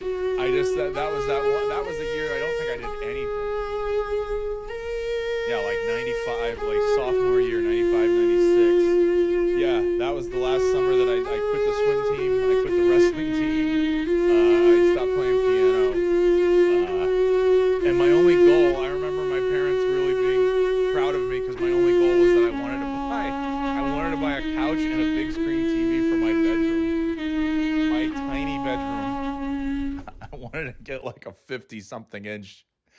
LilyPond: \new Staff \with { instrumentName = "viola" } { \time 4/4 \tempo 4 = 64 fis'4 gis'4 ais'4 gis'4~ | gis'4 ais'2 gis'8 fis'8 | f'2. fis'4 | gis'4 fis'8 f'8 dis'4 f'4 |
fis'4 f'4 fis'4 f'4 | fis'2. f'4 | cis'2 dis'4 e'4~ | e'4 dis'4 cis'2 | }